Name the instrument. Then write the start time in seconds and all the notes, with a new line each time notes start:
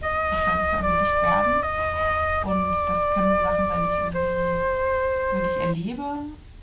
flute
0.01 D#5
0.82 D5
1.62 D#5
2.47 D5
4.13 C5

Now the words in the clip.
sozusagen zu einem Gedicht werden. Und das können Sachen sein, die ich irgendwie wirklich erlebe